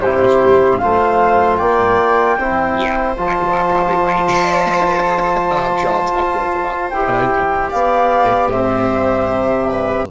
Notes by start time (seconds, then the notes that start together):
0.00 C3 E4 G4 C5
0.77 A3 F4 C5 F5
1.57 A#3 D5 G5
2.37 C4 E4 C5
3.17 F3 F4 A5
6.12 F4
6.90 E4 G4 G5
7.69 B3 D5 F5
8.50 C4 C5 E5
9.27 C3
9.69 B4